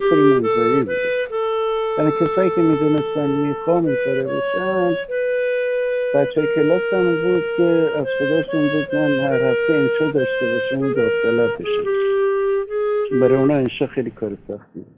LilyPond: \new Staff \with { instrumentName = "clarinet" } { \time 4/4 \tempo 4 = 142 g'4 a'4 b'4 a'4~ | a'1~ | a'4 b'4 cis''2 | b'2. ais'4~ |
ais'2. c''4 | cis''4 c''4 ais'2 | c''4. gis'8 ais'4. gis'8 | g'2 gis'4 g'4 | }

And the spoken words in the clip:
خیلی منظری بوده. یعنی کسایی که می‌دونستن می‌خوام این کاره بشن بچه کلاس هم بود که از خداشون بود من هر هفته انشا داشته باشم و داوطلب بشم. چون برای اونا انشا خیلی کار سختی